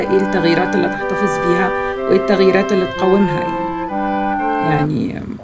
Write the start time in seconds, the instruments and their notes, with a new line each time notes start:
0.00 bassoon G3, clarinet D4, oboe B4, flute G5
0.97 bassoon B3, clarinet G4, oboe D5
1.94 bassoon C4, oboe C5, flute E5
2.95 bassoon F3, clarinet F4, flute A5
3.42 clarinet E4
3.87 bassoon G3, clarinet D4, oboe B4, flute G5
4.38 bassoon A3, oboe C5